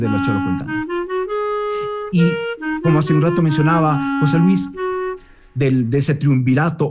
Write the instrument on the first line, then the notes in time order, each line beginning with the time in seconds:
clarinet
0.00 C#4
0.64 D#4
0.86 F4
1.06 F#4
1.26 G#4
2.16 A#4
2.57 D#4
2.80 F4
3.03 F#4
3.23 F4
3.44 D#4
3.85 C#4
4.73 F#4